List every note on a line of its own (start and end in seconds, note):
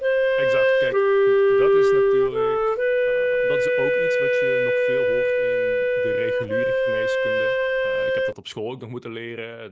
0.00 0.92 C5
0.92 2.30 G4
2.30 2.76 A4
2.76 6.45 B4
6.48 8.32 C5